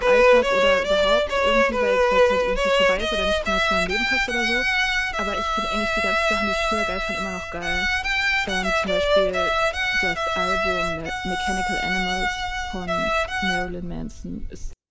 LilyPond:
\new Staff \with { instrumentName = "violin" } { \time 4/4 \tempo 4 = 140 b'4 cis''4 d''4 cis''4 | b'2 cis''4 dis''4 | e''4 g''4 fis''2 | e''1~ |
e''4.~ e''16 fis''4 g''4 fis''16~ | fis''16 e''8 d''4 e''4 fis''4 e''16~ | e''4.~ e''16 fis''2~ fis''16~ | fis''2 e''4 fis''4 | }